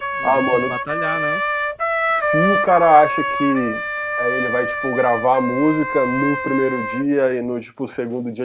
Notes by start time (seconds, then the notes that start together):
0.00 C#5
0.87 D5
1.79 E5
2.21 D5
2.66 C#5
3.54 D5
5.33 C5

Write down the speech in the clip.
Ah, É, tem que mano. batalhar, né? se o cara acha que aí ele vai, tipo, gravar a música no primeiro dia e no, tipo, segundo dia